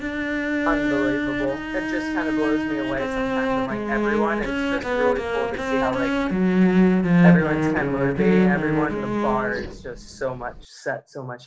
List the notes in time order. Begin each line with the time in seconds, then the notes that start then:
0.00 D4
1.48 D#4
2.98 C4
3.69 G#3
4.45 C#4
4.82 B3
5.16 A#3
5.57 C4
5.93 C#4
6.30 F#3
7.03 F3
7.39 D#3
7.78 C#3
8.17 F#3
8.54 D#3
8.89 G#3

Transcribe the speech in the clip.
unbelievable. It just kind of blows me away sometimes. I'm like, everyone, it's just really cool to see how like everyone's kind of motivating everyone and the bar is just so much set so much